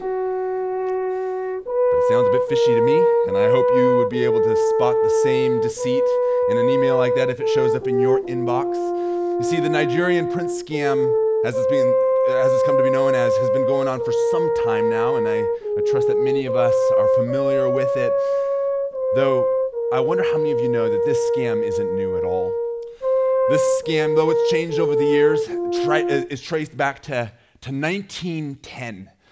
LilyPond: \new Staff \with { instrumentName = "horn" } { \time 4/4 \tempo 4 = 73 fis'2 b'4 ais'4 | b'4 a'2 b'4~ | b'4 a'8 g'8 f'2~ | f'4 a'4 c''2~ |
c''4 ais'2 gis'4 | c''4 cis''2 c''4 | ais'1 | c''4 ais'4 a'4 f'4 | }